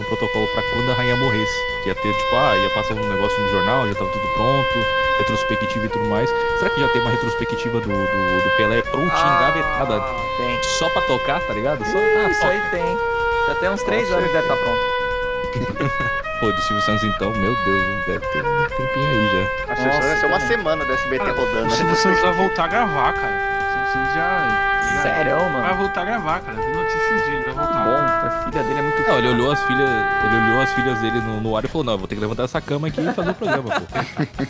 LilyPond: \new Staff \with { instrumentName = "oboe" } { \time 4/4 \tempo 4 = 61 b'2 c''4 b'4 | c''2 ais'2 | c''4 cis''4 c''2 | gis'4 ais'4 b'2 |
cis''8 dis''4 cis''4 c''16 ais'16 c''4 | gis'4 cis''8 b'8 a'4 g'4~ | g'2. a'4 | e'4 a'4 g'2 | }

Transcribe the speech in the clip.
um protocolo pra quando a rainha morresse. Que ia ter, tipo, ah, ia passar um negócio no jornal, já tava tudo pronto, retrospectiva e tudo mais. Será que já tem uma retrospectiva do, do, do Pelé prontinha, engavetada? Ah, tem. Só pra tocar, tá ligado? Só, ah, Isso aí toca. tem. Já tem uns três Com anos que deve certeza. estar pronto. Pô, do Silvio Santos então, meu Deus, deve ter um tempinho aí já. A Silvio vai ser uma semana do SBT Cara, rodando. O né? Silvio Santos vai voltar a gravar, cara. O Silvio Santos já. tá? Sério, Vai mano. voltar a gravar, cara. Vi notícias dele, vai voltar. Que bom. A filha dele é muito Não, ele chata. olhou as filhas, ele olhou as filhas dele no, no ar e falou: "Não, eu vou ter que levantar essa cama aqui e fazer o programa, pô.